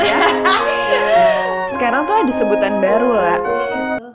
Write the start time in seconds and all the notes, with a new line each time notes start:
0.00 C#4 G#4 F5
0.26 C4 D#4 A#5
0.43 F#5
0.56 A#3 F4 C#5 G#5
0.84 G#3
1.12 F#3 F#4 A#5
1.69 C#4 F4 G#5
2.29 C4 D#4 D#5
2.85 A#3 F4 C#5
3.15 G#3 C5
3.43 A#3 C#5 F#5
3.69 C4 D#4 D#5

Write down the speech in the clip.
ya sekarang tuh ada sebutan baru lah Ya itu.